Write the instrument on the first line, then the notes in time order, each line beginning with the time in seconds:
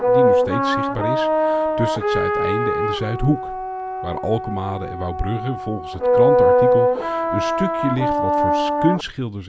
trombone
0.00 B3
0.47 C#4
0.99 D#4
1.99 G#4
3.00 F#4
5.99 B3
7.00 E4
7.98 D4